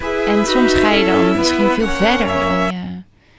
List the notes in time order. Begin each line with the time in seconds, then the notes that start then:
0.00 E4 G#4 B4 E5
0.45 D#4 F#4
0.89 C#4 E4 A4
1.36 B3 B4
1.79 A#3 C#4 C#5 F#5
2.28 E5